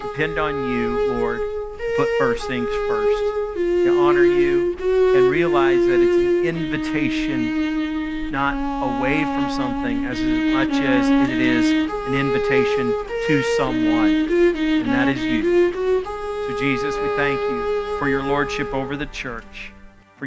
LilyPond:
\new Staff \with { instrumentName = "viola" } { \time 4/4 \tempo 4 = 101 gis'2. ais'4 | gis'2 f'2 | fis'4 f'2 dis'4~ | dis'2 cis'2~ |
cis'4 dis'4 cis'4 dis'4 | gis'2 ais'4 dis'4 | f'8 dis'8 cis'8 dis'8 f'8 fis'8 gis'4~ | gis'1 | }